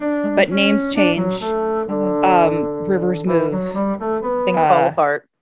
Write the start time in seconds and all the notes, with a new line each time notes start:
0.00 D4
0.49 C#4
0.95 D4
1.15 F#3
1.40 A3
1.86 D3
3.26 E3
3.51 F#3
3.73 G3
3.99 A3
4.21 B3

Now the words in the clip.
mm-hmm. but names change. Mm-hmm. Um, rivers move. Things uh, fall apart.